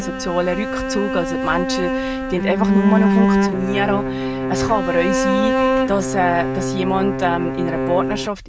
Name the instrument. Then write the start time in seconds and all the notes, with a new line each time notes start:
cello
0.00 C4
2.39 G3
3.52 C3
4.70 C4
5.89 C3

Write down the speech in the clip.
sozialer Rückzug, also die Menschen, die einfach nur noch funktionieren. Es kann aber auch sein, dass, äh, dass jemand ähm, in einer Partnerschaft